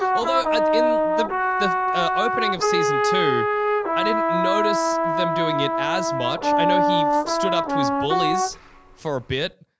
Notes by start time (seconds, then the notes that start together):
0.00 F#4
0.24 E4
0.44 D#4
1.29 F#4
2.61 G#4
3.85 E4
6.41 D4
7.25 E4
7.66 C#4
8.09 F#4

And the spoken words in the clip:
Although uh, in the the uh, opening of season two, I didn't notice them doing it as much. I know he stood up to his bullies for a bit.